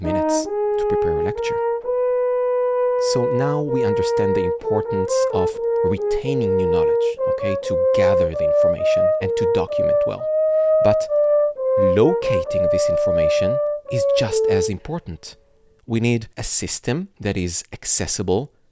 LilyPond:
\new Staff \with { instrumentName = "horn" } { \time 4/4 \tempo 4 = 130 dis'4 gis'2 ais'4 | b'1 | ais'2 a'8 ais'8 c''8 a'8 | ais'4 gis'8 ais'2 c''8 |
cis''8 c''4. d''4 dis''4 | ais'4 d''4 dis''2 | d''4 c''4 ais'8 c''8 d''4~ | d''2 cis''4 a'4 | }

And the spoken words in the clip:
minutes to prepare a lecture. So now we understand the importance of retaining new knowledge, okay, to gather the information and to document well. But locating this information is just as important. We need a system that is accessible,